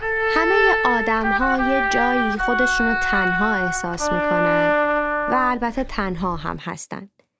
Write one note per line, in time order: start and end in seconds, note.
0.00 1.20 A4
1.22 1.39 G4
1.39 1.57 F#4
1.57 2.37 G4
2.37 3.97 F#4
3.99 5.59 D4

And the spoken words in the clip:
همه آدم ها یه جایی خودشونو تنها احساس می‌کنن و البته تنها هم هستن.